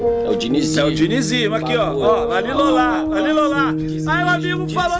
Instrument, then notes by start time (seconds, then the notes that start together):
tuba
0.00 A#3
0.47 D#3
2.01 A#3
2.54 D#4
3.52 D#3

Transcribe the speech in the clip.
É o Dinizinho. É o Dinizismo aqui, ó. Ó, Lali Lolá, Lali Lolá. Aí o amigo falou.